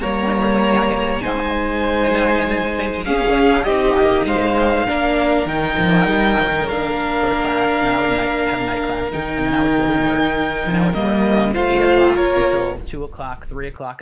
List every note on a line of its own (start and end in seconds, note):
0.00 1.23 G3
0.00 1.21 A#3
0.00 1.22 C#5
0.00 1.21 A#5
1.21 3.05 G#3
1.21 3.03 D#4
1.21 3.04 C5
1.21 3.03 G#5
3.05 3.66 C#4
3.05 3.65 G#4
3.05 3.63 F5
3.63 3.96 C4
3.63 4.86 D#4
3.63 4.26 G4
3.63 4.24 D#5
3.96 4.25 A#3
4.25 4.86 G#3
4.25 4.87 C5
4.25 5.47 F5
4.86 5.45 A#3
4.86 5.47 D4
4.86 11.52 A#4
5.45 5.76 D#3
5.45 6.68 D#4
5.45 6.68 G5
5.76 6.06 F3
6.06 6.36 G3
6.39 6.69 D#3
6.68 9.12 A#3
6.68 9.11 D4
6.68 9.11 F5
9.11 10.64 D#3
9.11 10.93 D#4
9.11 10.93 G5
10.66 10.93 F3
10.93 11.54 G3
10.93 11.54 A#3
10.93 11.53 D#5
11.52 12.16 A3
11.52 12.75 F4
11.52 12.13 C5
11.52 12.14 F5
12.14 12.76 A#3
12.14 12.74 A#4
12.14 12.77 C#5